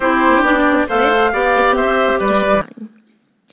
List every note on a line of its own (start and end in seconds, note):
0.00 0.41 C4
0.00 0.43 E4
0.00 0.87 G4
0.00 0.43 C5
0.41 0.85 B3
0.41 0.87 D4
0.41 0.87 D5
0.88 1.33 A3
0.88 1.31 A4
0.88 1.31 C5
0.88 1.75 F5
1.32 1.76 B3
1.32 2.61 G4
1.32 1.76 D5
1.75 2.20 C4
1.75 2.19 C5
1.75 2.19 E5
2.19 2.61 G3
2.19 2.61 B4
2.19 2.61 D5